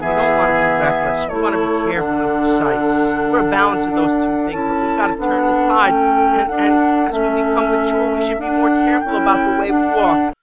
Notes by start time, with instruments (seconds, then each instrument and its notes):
0.00 bassoon E3, clarinet B3, oboe G#4, flute E5
1.28 bassoon A3, clarinet E4, oboe A4, flute C#5
1.94 bassoon D3, clarinet D4, flute F#5
3.89 bassoon D4
4.51 bassoon C#4, clarinet E4, flute A5
5.17 bassoon B3, clarinet D4, flute F#5
5.80 bassoon A3, clarinet C#4, flute G5
6.47 clarinet D4, bassoon D4, flute F#5
7.10 bassoon A3, clarinet C#4, flute E5
8.37 bassoon D4, clarinet D4, flute F#5
9.00 bassoon C#4, clarinet E4, flute G5
9.66 clarinet D4, bassoon D4, flute F#5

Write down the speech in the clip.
We don't want to be reckless. We want to be careful and precise. We're a balance of those two things, but we've got to turn the tide. And, and as we become mature, we should be more careful about the way we walk.